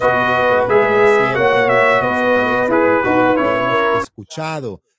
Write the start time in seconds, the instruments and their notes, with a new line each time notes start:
0.00 tuba B3, trombone F#4, horn B4, trumpet D#5
0.67 tuba G#3, trombone G#4, trumpet E5
1.34 tuba A#3, trombone F#4, horn C#5, trumpet F#5
1.68 trumpet E5
2.01 tuba B3, horn B4, trumpet D#5
2.68 tuba E4, trombone G#4, trumpet B4
3.03 tuba D#4, trombone F#4
3.36 tuba C#4, trombone E4, trumpet C#5
3.70 horn A#4